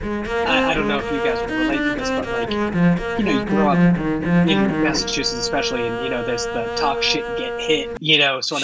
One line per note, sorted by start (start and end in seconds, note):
0.02 0.25 G#3
0.25 0.48 A#3
0.48 0.72 C4
0.76 0.99 G#3
0.99 1.48 A#3
1.48 1.73 D#4
1.73 1.97 D4
1.99 2.23 C4
2.23 2.47 A#3
2.47 2.72 G#3
2.73 2.97 F3
2.97 3.22 A#3
3.22 3.47 G#3
3.48 3.70 G3
3.70 3.95 F3
3.96 4.21 D#3
4.25 4.47 F3
4.47 4.69 G3
4.69 4.93 D#3
4.98 7.95 A#3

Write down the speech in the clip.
I, I don't know if you guys will relate to this, but like, you know, you grow up in Massachusetts, especially, and you know, there's the talk shit, get hit, you know, sort